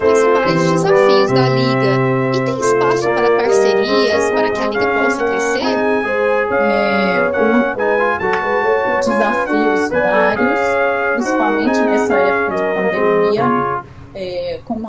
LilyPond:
<<
  \new Staff \with { instrumentName = "trumpet" } { \time 4/4 \tempo 4 = 139 c''2 d''4 e''4~ | e''2 c''4 d''4 | dis''2. f''4 | fis''4 gis''2 f''4~ |
f''4 fis''4 gis''4 a''4~ | a''4 gis''4 fis''4 gis''4 | f''2 fis''4 gis''8 fis''8 | f''4 dis''2 cis''4 | }
  \new Staff \with { instrumentName = "horn" } { \time 4/4 e'8 f'8 g'2.~ | g'2 f'2 | g'4 gis'2. | ais'4 gis'4 c''4 cis''4~ |
cis''2 b'4 a'8 b'8 | cis''4. b'8 a'4 d''4 | cis''2 c''8 ais'8 gis'4~ | gis'4 ais'4 gis'2 | }
  \new Staff \with { instrumentName = "trombone" } { \time 4/4 c'2 b4 c'4~ | c'2. ais4~ | ais4 c'8 cis'8 dis'8 c'8 cis'4~ | cis'4 dis'4 gis'2~ |
gis'4 cis'4 dis'8 f'8 fis'4~ | fis'4 f'4 fis'4 b'8 a'8 | gis'2 fis'4 dis'4 | cis'4. c'16 ais16 c'4 f'4 | }
  \new Staff \with { instrumentName = "tuba" } { \time 4/4 a4 e4 g4 c4~ | c2 a4 ais4 | g4 gis8 ais8 c'8 gis8 cis'8 c'8 | ais4 c'4 gis4 cis'4~ |
cis'8 b8 ais4 gis4 fis8 gis8 | a8 b8 cis'4 d'4 b4 | cis'2 dis'4 c'4 | cis'4 fis4 gis4 cis4 | }
>>